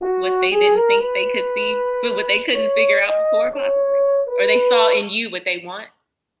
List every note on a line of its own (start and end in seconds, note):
0.01 0.51 F#4
0.51 0.75 G#4
0.75 0.99 A#4
0.99 2.51 B4
2.51 3.01 C#5
3.01 3.52 D#5
3.52 4.26 C#5
4.26 5.02 B4